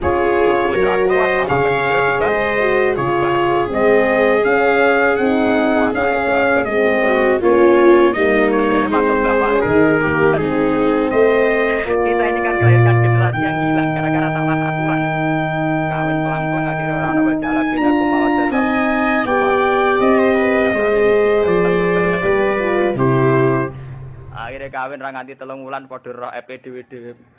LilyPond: <<
  \new Staff \with { instrumentName = "trumpet" } { \time 4/4 \tempo 4 = 81 cis''4. dis''8 f''4 dis''4 | cis''4 dis''4 f''4 fis''4 | f''4 dis''4 cis''4 dis''8 cis''8 | c''4 ais'4 gis'4 dis''4 |
d''2 g''2~ | g''2.~ g''8 gis''8 | ais''4 gis''4 g''4 dis''4~ | dis''4 d''2 c''4 | }
  \new Staff \with { instrumentName = "viola" } { \time 4/4 gis'4 ais'8 c''8 cis''4 c''4 | gis'1~ | gis'4. fis'8 f'4 dis'4~ | dis'8 gis'4 g'8 dis'4 c''4 |
ais'1~ | ais'1~ | ais'4 dis''4 d''4~ d''16 c''16 b'8 | c''2 b'4 g'4 | }
  \new Staff \with { instrumentName = "horn" } { \time 4/4 f'4 fis'4 gis'4. fis'8 | f'4 c'4 cis'4 dis'4 | cis'4 c'4 cis'4 ais4 | c'8. cis'16 dis'8 ais8 c'2 |
f'2 dis'2~ | dis'1 | f'4 dis'4 g'2 | gis'2 g'8 f'8 e'4 | }
  \new Staff \with { instrumentName = "tuba" } { \time 4/4 cis'4 fis4 cis4 gis4 | cis4 gis4 cis'4 c'4 | cis'4 gis4 ais4 g4 | gis4 dis4 gis4 a4 |
ais4 ais,4 dis2~ | dis2. dis'4 | d'4 c'4 b4 c'4 | gis4 f4 g4 c4 | }
>>